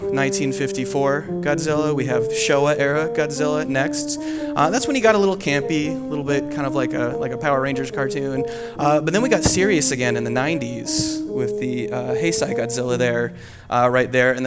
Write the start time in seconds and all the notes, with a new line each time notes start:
0.00 G3
1.26 F3
1.46 E3
1.69 D3
2.08 A3
2.94 A#3
3.35 C4
3.75 D4
4.16 D#4
4.37 D4
4.59 C4
4.79 A#3
5.00 G#3
5.18 G3
5.45 G#3
5.61 A#3
5.84 C4
6.27 D4
6.66 D#4
7.09 A#3
7.52 B3
7.71 A#3
7.90 G#3
8.34 A#3
8.75 D#3
9.19 D#4
9.58 C4
10.01 G#3
10.43 C#4
10.84 D#4
11.27 G#3
12.06 A3
12.48 A#3
12.88 F3